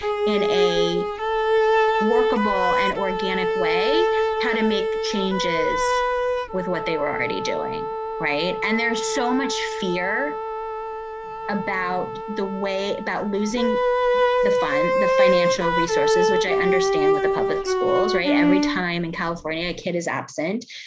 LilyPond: \new Staff \with { instrumentName = "violin" } { \time 4/4 \tempo 4 = 102 gis'2 a'2 | b'4 a'2.~ | a'4 b'2 a'4~ | a'1~ |
a'1~ | a'2. b'4~ | b'4 c''4. b'8 a'4 | g'2 fis'4 d'4 | }